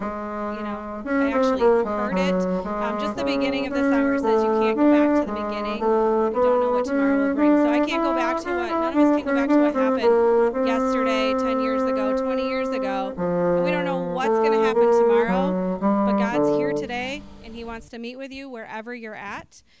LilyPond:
\new Staff \with { instrumentName = "bassoon" } { \time 4/4 \tempo 4 = 114 gis2 cis'8 c'8 ais8 gis8 | fis4 gis4 cis4 cis'4 | a4 d'4 gis4 a4 | b4 cis'4 d'4 e'4 |
f'8 e'8 d'8 cis'8 d'8 c'8 ais4 | c'1~ | c'4 f2 a4 | ais4 fis4 g4 d4 | }